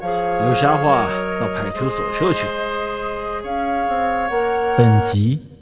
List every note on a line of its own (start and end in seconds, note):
0.00 0.85 F3
0.00 0.86 G#4
0.00 1.71 C#5
0.00 0.85 F5
0.85 1.71 F#3
0.85 1.72 A#4
0.85 3.42 D#5
1.74 3.43 G#3
1.74 4.30 G#4
1.74 3.42 C5
3.42 3.86 C#4
3.42 5.14 C#5
3.42 4.27 F5
3.88 4.29 C4
4.27 5.15 A#3
4.27 5.15 A#4
4.27 5.13 F#5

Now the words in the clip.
有啥话到派出所说去。本集